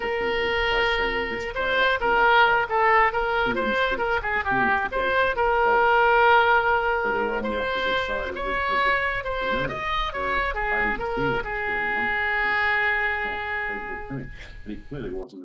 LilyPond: \new Staff \with { instrumentName = "oboe" } { \time 4/4 \tempo 4 = 135 ais'2.~ ais'8 c''8~ | c''8 ais'4. a'4 ais'4 | c''4 ais'8 gis'8 g'4 c''4 | ais'1~ |
ais'8. c''2 cis''4~ cis''16~ | cis''8. c''4 dis''4 cis''4 gis'16~ | gis'8. ais'4 gis'2~ gis'16~ | gis'1 | }